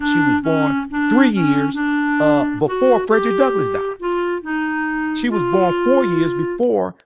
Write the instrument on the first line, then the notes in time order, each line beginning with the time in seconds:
clarinet
0.00 D4
0.42 C#4
0.90 D4
1.32 C#4
1.73 D4
2.66 F#4
3.08 G4
3.99 F4
4.42 D#4
5.28 F4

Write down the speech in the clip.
she was born three years, uh, before Frederick Douglass died. She was born four years before